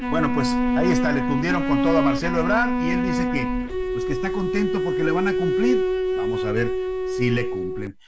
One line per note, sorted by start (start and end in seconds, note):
0.00 1.46 B3
1.47 2.20 C#4
2.22 3.68 B3
3.70 7.87 F#4